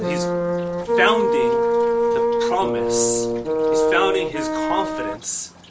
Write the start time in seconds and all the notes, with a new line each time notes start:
0.00 F3
0.86 A#3
2.58 A#2
3.44 D#3
4.32 D#4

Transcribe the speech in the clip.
He's founding the promise, he's founding his confidence